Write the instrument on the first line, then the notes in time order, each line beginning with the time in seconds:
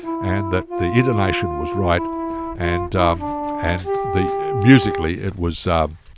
saxophone
0.00 E4
0.65 F4
1.92 E4
2.56 F4
2.91 E4
3.16 D4
3.82 G4